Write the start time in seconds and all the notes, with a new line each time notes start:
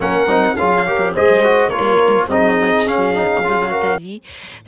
0.00 A#3 C#4 A#4 F#5
0.27 C4 D#4
0.56 C#4 F4 G#4 F5
0.87 G4 A#4
1.13 G#3 G#4 C5 D#5
1.43 F#4
1.69 A#3 F4 A#4 C#5
2.28 C4 D#4 G#4 D#5
2.86 C#4 F5
3.14 D#4
3.44 F4
3.70 F#4 A#4